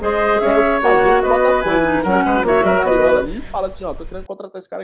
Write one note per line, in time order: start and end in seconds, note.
0.00 0.40 G#3
0.00 0.82 G#4
0.00 0.41 C5
0.00 0.39 D#5
0.39 0.81 C#4
0.39 1.22 C#5
0.39 0.80 E5
0.81 1.23 A#3
0.81 1.63 F#4
0.81 1.22 F#5
1.22 1.64 B3
1.22 2.02 B4
1.22 1.61 D#5
1.61 2.04 E3
1.61 1.83 E4
1.61 2.02 G#5
1.83 2.03 D#4
2.02 2.24 F#3
2.02 2.44 C#4
2.02 2.23 A#4
2.02 2.44 F#5
2.25 2.42 G#3
2.25 2.46 B4
2.42 2.63 A#3
2.42 3.25 F#4
2.42 2.64 C#5
2.42 2.84 E5
2.64 2.82 F#3
2.64 2.85 A#4
2.82 3.23 B3
2.82 3.26 B4
2.82 3.25 D#5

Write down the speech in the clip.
é o que faziam com o Botafogo. Tu chega com duas mariolas ali e fala assim: ó, tô querendo contratar esse cara